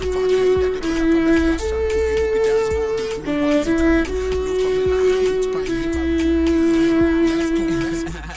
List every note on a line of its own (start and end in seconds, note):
0.00 0.80 F#4
0.81 1.59 E4
1.59 3.21 A4
3.25 3.65 D4
3.65 4.05 E4
4.07 5.67 F#4
5.67 8.10 E4